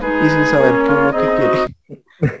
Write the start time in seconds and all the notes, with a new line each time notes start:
0.00 G#3 D#4 G#4 B4
0.56 A#3 C#4 C#5
0.86 F4
1.11 C4 D#4 G#4 D#5
1.38 F#4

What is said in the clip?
y sin saber qué uno que quiere.